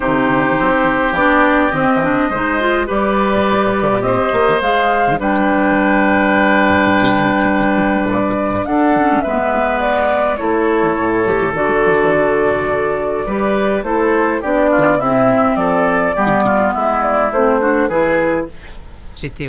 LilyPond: <<
  \new Staff \with { instrumentName = "flute" } { \time 4/4 \tempo 4 = 104 c''2 d''4 dis''4~ | dis''4 d''2 dis''4 | f''4 g''2.~ | g''2 d''4 fis''4 |
e''4 d''4 cis''2 | d''1 | c''4 d''4 e''4 d''4~ | d''4 e''8 d''8 c''4 b'4 | }
  \new Staff \with { instrumentName = "oboe" } { \time 4/4 g'1 | c''4 b'2 c''4~ | c''4 b'2.~ | b'2. a'4 |
b'2 a'2~ | a'2. b'4 | a'4 g'8 f'8 e'4 a'4 | g'8 f'8 e'4. fis'8 gis'4 | }
  \new Staff \with { instrumentName = "clarinet" } { \time 4/4 dis'2 d'4 c'8 d'8 | dis'8 f'8 g'2. | gis'4 d'2.~ | d'2.~ d'8 cis'8 |
b2 e'4. g'8 | fis'2. g'4 | e'4 d'4 c'2 | b2 c'8 d'8 e'4 | }
  \new Staff \with { instrumentName = "bassoon" } { \time 4/4 c4 c'4 b4 c'4 | gis4 g2 c'8 ais8 | gis4 g2.~ | g2. d'4 |
gis2 a4 a,4 | d2. g4 | a4 b4 c'4 f4 | g4 gis4 a4 e4 | }
>>